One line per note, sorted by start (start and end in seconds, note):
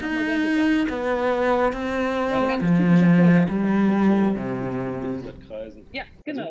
0.00 0.87 D#4
0.89 1.72 B3
1.72 2.59 C4
2.60 3.47 F3
3.49 4.35 G3
4.35 5.22 C3